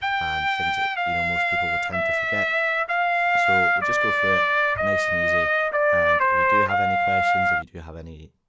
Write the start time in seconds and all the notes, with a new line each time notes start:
0.01 G5
0.96 F5
1.91 E5
2.88 F5
3.81 D5
4.76 D#5
5.72 D5
6.19 C5
6.68 F5